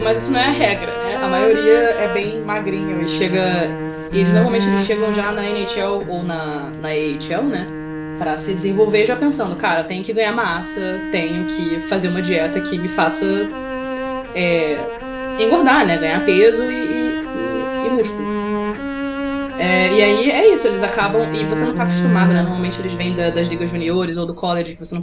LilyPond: \new Staff \with { instrumentName = "cello" } { \time 4/4 \tempo 4 = 80 ais,4 ais8 c'8 d'8 ais8 dis4~ | dis4. f8 g8 gis8 ais4 | dis1~ | dis2 dis'2 |
d'4 dis'4 c'4 ais4 | c'4 d'4 dis'4 c'4 | gis4 cis'4 c'4 ais4 | dis4 f4 ais,2 | }